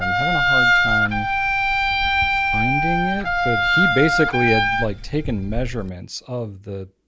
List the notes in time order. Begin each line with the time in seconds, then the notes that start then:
0.00 F5
1.10 G5
3.24 F5
4.32 G5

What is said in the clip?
I'm having a hard time finding it, but he basically had like taken measurements of the